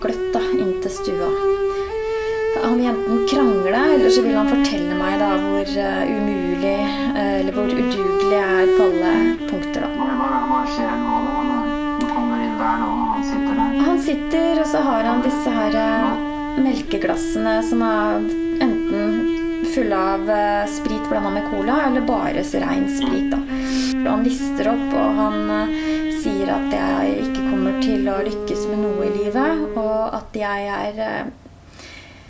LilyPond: \new Staff \with { instrumentName = "viola" } { \time 4/4 \tempo 4 = 64 fis'4 g'4 a'4 g'4 | fis'8 cis'8 d'4 cis'2 | b8 g'8 fis'8 e'8 d'2~ | d'2 cis'4 d'4~ |
d'2 e'2~ | e'2 d'2 | cis'4 c'4 cis'4 dis'4 | cis'4 c'4 gis2 | }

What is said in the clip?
gløtt da, inn til stua. Han vil enten krangle, eller så vil han fortelle meg da hvor eh, umulig eh, eller hvor udugelig jeg er på alle punkter. da. Hva, hva, skjer nå da? Han kommer inn der nå, og han sitter der? Han sitter, og så har han disse her eh, melkeglassene som er enten fulle av sprit blanda med cola, eller bare rein sprit. da. Han lister opp, og han sier at jeg ikke kommer til å lykkes med noe i livet, og at jeg er